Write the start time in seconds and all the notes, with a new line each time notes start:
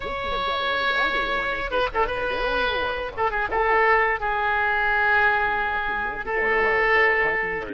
0.00 C#5
1.71 B4
1.94 A4
2.06 B4
3.16 A4
3.30 G#4
3.50 A4
4.20 G#4
6.25 A4